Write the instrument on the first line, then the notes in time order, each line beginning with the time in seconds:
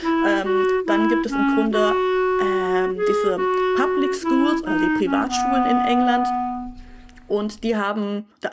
clarinet
0.00 E4
0.42 F#4
0.83 E4
1.27 C#4
1.70 F#4
2.94 G#4
3.34 F#4
4.21 E4
4.62 D#4
5.03 C#4
5.27 B3